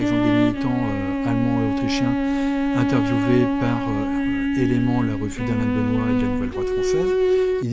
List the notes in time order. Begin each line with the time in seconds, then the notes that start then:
0.00 D4
0.54 C#4
5.37 B3
6.53 F#4